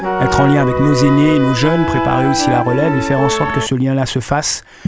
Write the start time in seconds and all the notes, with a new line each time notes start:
0.00 F#3 F#4 A#4 F#5
0.55 B3 B4 D#5
1.56 E4
1.63 G#5
2.11 G5
2.37 D4
2.64 C#4 A4 A5
3.15 A3 A4 C#5